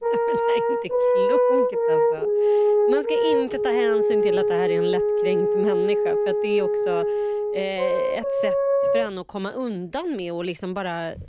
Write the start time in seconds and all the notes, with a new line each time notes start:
0.01 A#4
0.89 B4
1.73 A#4
2.18 G#4
3.03 A#4
3.47 G#4
7.76 C5
8.20 C#5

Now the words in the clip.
Men det här är inte klokt alltså. Man ska inte ta hänsyn till att det här är en lättkränkt människa för att det är också eh, ett sätt för henne att komma undan med och liksom bara